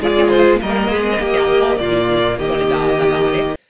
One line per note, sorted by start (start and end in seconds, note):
0.00 0.60 G#3
0.00 0.61 F4
0.00 0.59 G#4
0.00 0.28 D5
0.28 0.58 C5
0.61 0.88 G3
0.61 3.56 A#3
0.61 0.91 A#4
0.61 1.78 D#5
0.88 1.18 G#3
0.88 1.19 G#4
1.19 1.79 A#3
1.19 1.79 G4
1.78 2.39 A#2
1.78 2.38 F4
1.78 2.37 D5
2.38 3.56 D#3
2.38 3.56 G4
2.38 3.56 D#5